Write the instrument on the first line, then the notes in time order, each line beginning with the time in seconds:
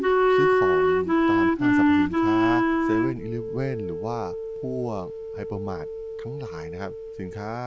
clarinet
0.00 F#4
1.04 E4
1.57 D4
2.10 E4
3.13 A4